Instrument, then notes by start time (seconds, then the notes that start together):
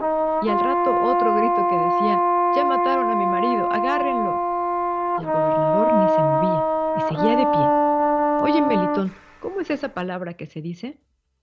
trombone
0.00 D#4
0.46 F4
5.23 D#4
7.13 D4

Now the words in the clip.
Y al rato otro grito que decía, ya mataron a mi marido, agárrenlo. Y el gobernador ni se movía y seguía de pie. Oye, Melitón, ¿cómo es esa palabra que se dice?